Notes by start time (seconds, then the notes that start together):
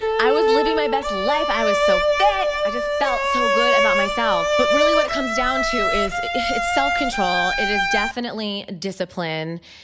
0.00 A4
1.02 D5
3.04 C#5
4.05 D5
5.08 E5
6.10 F5
7.11 G5